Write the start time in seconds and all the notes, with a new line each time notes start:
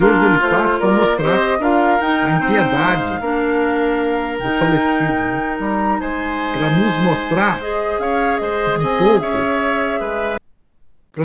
0.00 A#3 D4 F4 A#4
0.39 A3 F4 C5
0.79 A#3 A#4 D5
1.17 C4 G4 C5 D#5
1.59 D4 F4 A#4 F5
2.00 D#4 G5
2.39 C4 C5
2.78 G#3 F5
3.20 A#3 D4 A#4
4.39 D#4 G5
5.59 G3 A#5
6.00 G#3 C5 G#5
7.60 G#4 D#5
7.98 C#4 C#5 F5
8.37 G#3 C5 D#5
8.79 C4 D#5 G#5
9.19 C#4 C#5 E5
10.00 G#3 B4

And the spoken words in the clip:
vezes ele faz para mostrar a impiedade do falecido, né? Para nos mostrar um pouco para